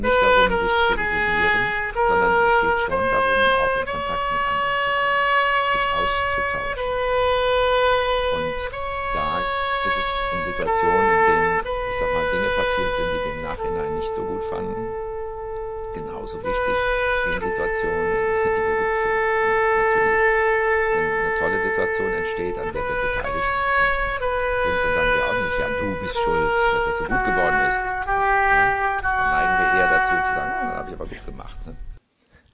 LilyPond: \new Staff \with { instrumentName = "oboe" } { \time 4/4 \tempo 4 = 62 b'8 ais'8 gis'4 ais'4 c''4 | cis''2. b'4~ | b'4 cis''2 a'4 | b'2 a'2~ |
a'4 b'4 a'2~ | a'2.~ a'8 b'8 | cis''4 b'2 ais'4 | fis'4 g'4 fis'2 | }